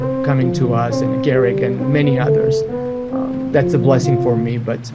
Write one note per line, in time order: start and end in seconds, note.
0.00 0.41 C4
0.41 0.85 F3
0.89 1.32 C4
1.32 1.77 G3
1.79 2.01 C4
2.03 2.24 B3
2.24 2.68 A3
2.68 3.10 B3
3.10 3.55 C4
3.60 4.04 F3
4.04 4.48 F4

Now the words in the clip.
coming to us and Gerek and many others. Um, that's a blessing for me, but